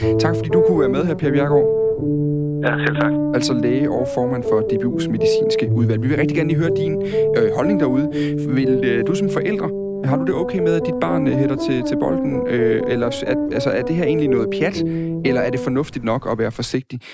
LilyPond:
\new Staff \with { instrumentName = "tuba" } { \time 4/4 \tempo 4 = 122 a,4 a8 g8 fis8 d8 a4 | d2 d'2 | cis'8 b8 a8 g8 e8 a4 a,8~ | a,8 d4 g4 a4 d'8~ |
d'8 d4 g2~ g8~ | g8 c'8 b8 a8 b8 c'8 d'8 e'8 | d'8 c'8 b8 a8 b8 cis'8 d'8 cis'8 | b8 a8 g4 e4 b4 | }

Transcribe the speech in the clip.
Tak fordi du kunne være med her, Per Bjergård. Ja, selv tak. Altså læge og formand for DBU's medicinske udvalg. Vi vil rigtig gerne lige høre din øh, holdning derude. Vil øh, du som forældre, har du det okay med, at dit barn øh, hætter til, til bolden? Øh, eller at, altså, er det her egentlig noget pjat, eller er det fornuftigt nok at være forsigtig?